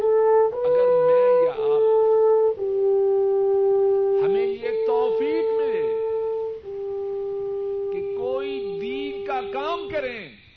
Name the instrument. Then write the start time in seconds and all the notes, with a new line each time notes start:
horn
0.00 A4
0.52 B4
1.54 A4
2.57 G4
4.61 A4
6.63 G4